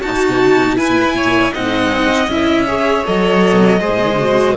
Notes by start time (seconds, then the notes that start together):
0.00 D#4 F#4 A5
0.75 E4 B4 G#5
1.16 C#5
1.50 C4 D#4 D#5 F#5
2.28 C#4 E4 E5
2.66 G#4 C#5
3.05 F#3 A4 D#5
3.79 G#3 G#4 C5
4.18 F#4